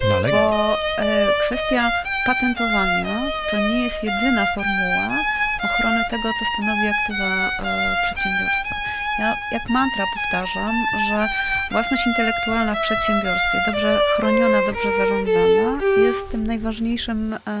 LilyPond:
\new Staff \with { instrumentName = "violin" } { \time 4/4 \tempo 4 = 118 c''8 d''8 dis''4 d''4 dis''8 f''8 | g''4 f''4 dis''2 | f''4 g''4 gis''4 f''4 | ais''4 gis''4 fis''4 f''4 |
g''4 gis''2 ais''4 | gis''8 ais''8 a''4 g''4 f''4~ | f''4 e''4 f''4 d''4 | c''4 ais'4 a'4 g'4 | }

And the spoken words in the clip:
Nalegam. Bo e, kwestia patentowania to nie jest jedyna formuła ochrony tego, co stanowi aktywa e, przedsiębiorstwa. Ja jak mantra powtarzam, że własność intelektualna w przedsiębiorstwie, dobrze chroniona, dobrze zarządzana, jest tym najważniejszym, e,